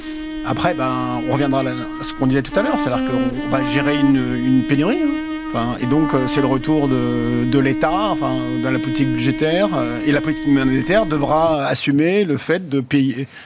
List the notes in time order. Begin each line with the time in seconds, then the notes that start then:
0.00 D#4
2.51 D4
2.90 C4
3.35 D4
4.13 D#4
5.80 D4
6.60 D#4